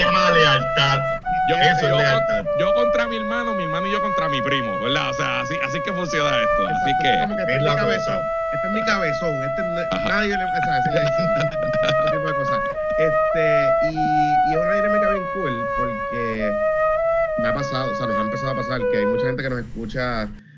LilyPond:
\new Staff \with { instrumentName = "flute" } { \time 4/4 \tempo 4 = 99 d''4 e''4 fis''4 e''4 | d''4 cis''2.~ | cis''2 d''4 fis''4 | e''1~ |
e''4 fis''4 e''4 dis''4 | cis''4 dis''4 e''4 fis''4 | dis''4 cis''2 dis''4 | e''8 dis''8 cis''2 b'4 | }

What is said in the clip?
llama lealtad. Yo, Eso es lealtad. Yo contra mi hermano, mi hermano y yo contra mi primo, ¿verdad? O sea, así, así que funciona esto. Así que... es la cosa este es mi cabezón, este nadie le, o sea, le dice, este tipo de cosas. Este, y, y, es una dinámica bien cool porque me ha pasado, o sea, nos ha empezado a pasar que hay mucha gente que nos escucha,